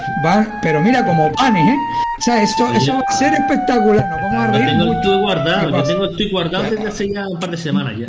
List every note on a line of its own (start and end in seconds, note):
0.00 0.44 G5
0.48 0.87 G#5
0.87 1.31 G5
1.33 1.73 A5
1.73 2.17 A#5
2.20 2.85 A5
2.86 3.52 G5
3.52 3.96 F#5
3.97 4.84 G5
4.84 5.26 F#5
5.26 5.69 E5
5.70 6.14 D5